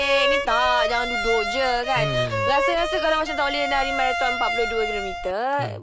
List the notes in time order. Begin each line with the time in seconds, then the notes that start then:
0.00 C#5
0.47 D#5
0.90 F5
1.83 D#5
2.29 C#5
2.77 D#5
3.25 F5